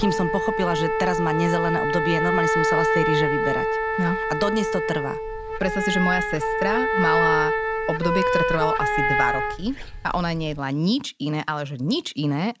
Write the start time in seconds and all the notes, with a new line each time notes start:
0.00 A4
5.60 G#4
6.39 A4
8.01 B4
8.59 A4
8.79 G#4